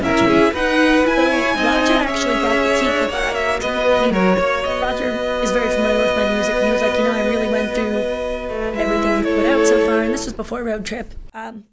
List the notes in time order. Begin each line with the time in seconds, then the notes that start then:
0.00 C#4 E4 A#4 E5
0.27 G#4
0.52 D#4 B4 F#5
1.04 E4 G#5
1.30 C#5
1.54 C4 D#4 D#5
2.03 C#4 C#5 E5
2.10 G#4
2.85 D4
3.09 A#3 F#4 F#5
3.34 E5
3.60 B3 B4 D#5
4.10 F#3 A#4 C#5
4.35 A#3 C#5
4.63 B3 D#5
4.87 B4
8.49 A3
8.73 G#3 E4 E5
9.22 A3 A4 C#5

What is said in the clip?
that tune. So Roger actually brought the tiki bar idea to me. He Roger is very familiar with my music, and he was like, you know, I really went through everything you've put out so far, and this was before Road Trip. Um,